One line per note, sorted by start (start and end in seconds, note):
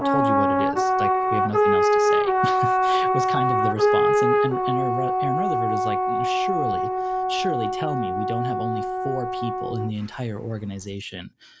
0.00 0.75 C#4
0.75 1.50 F#4
1.53 2.26 G#4
2.26 3.76 F#4
3.77 4.50 G#4
4.50 9.94 F#4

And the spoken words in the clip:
told you what it is like we have nothing else to say was kind of the response and and, and erin rutherford was like you know surely surely tell me we don't have only four people in the entire organization